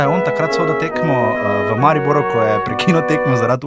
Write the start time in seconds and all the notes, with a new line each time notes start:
0.00 G#3 B3 G#4 E5
0.44 A#3 C#4
0.89 B3 D#4 F#4 D#5
1.35 E4 G#4
1.77 F#3 F#4 A#4 C#5
2.65 B3 B4 D5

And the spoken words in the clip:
je on takrat sodo tekmo uh, v Mariboru, ko je prekinil tekmo zaradi